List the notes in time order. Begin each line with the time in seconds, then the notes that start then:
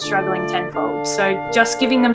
0.00 D3 A3 F4 D5
0.71 D4 A4 F5
1.44 A#3 A#4
1.77 A3 C5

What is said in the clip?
struggling tenfold. So just giving them